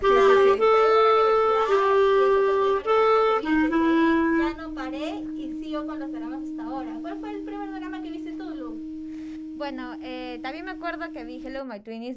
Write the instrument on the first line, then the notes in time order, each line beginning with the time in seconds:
clarinet
0.02 G4
0.57 A4
1.68 G4
2.84 A4
3.42 D#4
3.69 E4
4.52 D#4